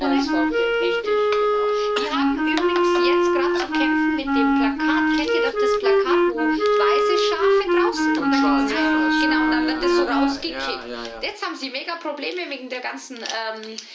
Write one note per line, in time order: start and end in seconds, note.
0.00 0.24 C#4
0.24 0.50 D#4
0.50 1.03 A#4
1.03 2.09 G#4
2.10 2.35 C#4
2.35 2.58 D#4
2.58 3.65 F4
3.68 4.21 D#4
4.22 4.75 C#4
4.75 5.24 D#4
5.24 5.51 A#4
5.53 5.79 G#4
5.81 6.05 G4
6.05 6.32 F4
6.34 6.57 D#4
6.57 7.37 G#4
7.38 7.64 G4
7.65 7.91 F4
7.93 8.18 D#4
8.18 8.71 C#4
8.72 9.78 D#4
9.80 10.06 F4
10.06 10.32 C#4